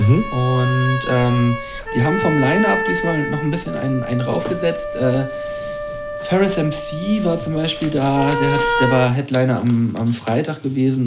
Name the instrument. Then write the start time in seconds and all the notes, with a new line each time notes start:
oboe
0.00 C#5
1.85 A4
3.64 D5
8.15 A#4